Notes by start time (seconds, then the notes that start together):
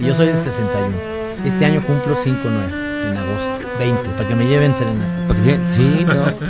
0.01 E3
0.46 B3
0.91 A3
1.37 F#3
1.82 B3
2.26 C#4
2.70 D4
3.15 C4
3.63 B3
4.04 C4
4.96 F3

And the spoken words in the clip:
Yo soy del 61. Este año cumplo 5-9, en agosto. 20, para que me lleven serenata. Sí, no.